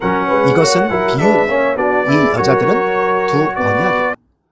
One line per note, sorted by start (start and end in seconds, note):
0.00 0.31 F#3
0.00 0.60 C#4
0.00 0.27 A#4
0.00 1.17 F#5
0.27 0.59 G#3
0.27 0.57 B4
0.59 0.89 A#3
0.59 0.90 F#4
0.59 0.90 C#5
0.90 1.18 F#3
0.90 1.19 E4
0.90 1.19 A#4
1.17 1.48 G#3
1.17 1.47 D4
1.17 1.48 B4
1.17 1.76 E5
1.47 1.76 A#3
1.47 1.76 C#4
1.47 1.76 C#5
1.76 2.35 B3
1.76 2.06 D4
1.76 2.06 F#4
1.76 2.36 D5
2.07 2.37 E4
2.07 2.35 G#4
2.35 3.57 F#3
2.35 4.14 F#4
2.35 3.54 A#4
2.35 3.55 C#5
3.55 4.14 B3
3.55 4.14 B4
3.55 4.14 D5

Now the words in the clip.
이것은 비유니 이 여자들은 두 언약이라.